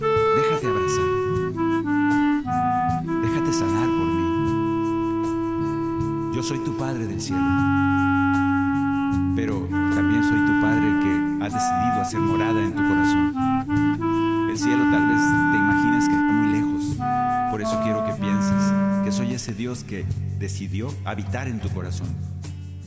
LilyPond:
\new Staff \with { instrumentName = "clarinet" } { \time 4/4 \tempo 4 = 99 a'4 fis'4. e'8 d'4 | b4 e'2.~ | e'1 | cis'1 |
d'2. b4 | e'4 d'4 c'8 d'8 e'4 | d'1 | b4 a4 g2 | }